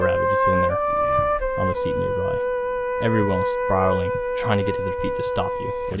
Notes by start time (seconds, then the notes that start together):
0.00 C5
0.69 D5
1.40 C5
1.74 B4